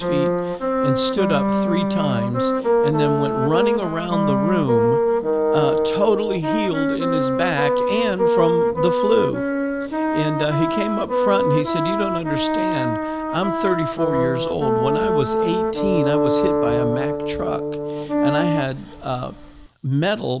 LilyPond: \new Staff \with { instrumentName = "bassoon" } { \time 4/4 \tempo 4 = 103 f4 c'4 g2 | c'8 ais8 a4 ais8 gis8 g4 | ais4 dis2 dis'8 cis'8 | c'4 b4 ais4 b4 |
cis'4 dis'4 e'4 b4 | e'4 dis'2 e'4 | e4 a2 d4~ | d2. d'4 | }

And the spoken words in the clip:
feet, and stood up three times and then went running around the room, uh, totally healed in his back and from the flu. And uh, he came up front and he said, You don't understand. I'm 34 years old. When I was 18, I was hit by a Mack truck and I had uh, metal